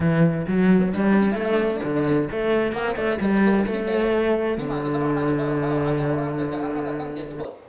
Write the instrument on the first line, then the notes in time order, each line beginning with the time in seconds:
cello
0.00 E3
0.47 F#3
0.94 G3
1.34 A3
1.83 D3
2.31 A3
2.72 A#3
2.95 A3
3.20 G3
3.66 A3
4.57 D3